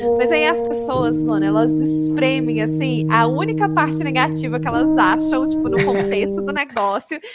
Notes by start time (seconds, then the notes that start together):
0.00 A#3
0.94 D#3
4.71 D#4
5.65 G3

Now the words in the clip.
Mas aí as pessoas, mano, elas espremem, assim, a única parte negativa que elas acham, tipo, no contexto do negócio,